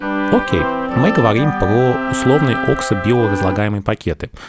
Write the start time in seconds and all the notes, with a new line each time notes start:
0.00 G3 D4 G4 B4
0.44 E3 C4 C5
0.88 F3 A4 D5
1.35 G3 B3 G4
1.78 C3 C4 E5
2.73 C4
3.13 B3 D4 G5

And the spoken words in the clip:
Окей, мы говорим про условные оксо-биоразлагаемые пакеты.